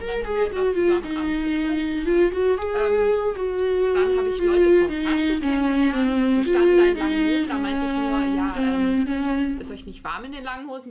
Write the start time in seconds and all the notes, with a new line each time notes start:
0.00 A#4
0.24 G#4
0.52 F#4
0.75 F4
1.03 D#4
2.05 F4
2.32 F#4
2.57 G#4
3.36 F#4
4.38 F4
4.89 D#4
5.41 C#4
5.92 C4
6.45 F4
6.95 D#4
7.48 C#4
8.55 C4
9.06 C#4